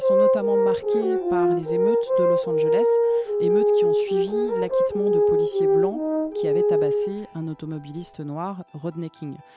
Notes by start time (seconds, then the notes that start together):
0.00 C5
0.39 A#4
0.82 G#4
1.01 F#4
1.21 F4
1.65 A#4
2.06 C5
2.44 A#4
3.25 G#4
4.06 G4
4.28 G#4
4.48 A#4
4.69 C5
4.89 G#4
5.50 G4
5.91 D#4
6.32 G#4